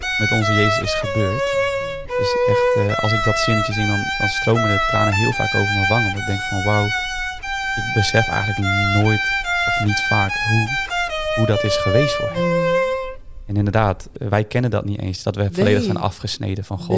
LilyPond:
\new Staff \with { instrumentName = "violin" } { \time 4/4 \tempo 4 = 146 fis''4 e''4 dis''8 cis''4.~ | cis''4 b'2 e''4~ | e''4 g''2 e''4~ | e''8 a''8 g''2 fis''4~ |
fis''2 g''2~ | g''4 f''4 g''4 f''4 | g''4 gis''4 g''8 f''8 dis''4 | d''2 c''2 | }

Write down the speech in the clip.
met onze Jezus is gebeurd. Ja. Dus echt, eh, als ik dat zinnetje zing, dan, dan stromen de tranen heel vaak over mijn wang. Omdat ik denk van, wauw, ik besef eigenlijk nooit of niet vaak hoe, hoe dat is geweest voor hem. Mm. En inderdaad, eh, wij kennen dat niet eens, dat we volledig zijn afgesneden van God.